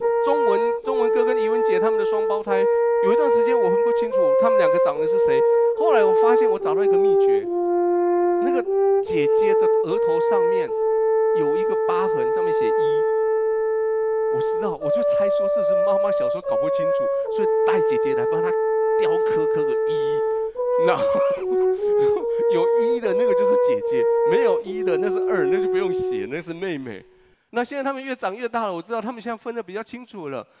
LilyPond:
\new Staff \with { instrumentName = "horn" } { \time 4/4 \tempo 4 = 73 ais'4 a'2 ais'4~ | ais'4 c''4 ais'4 a'4 | g'4 f'4. g'8 a'4 | ais'4 a'2.~ |
a'2 d''2 | cis''4 a'2.~ | a'4 b'8 cis''8 fis'8 gis'8 ais'4 | b'4 ais'4 fis'2 | }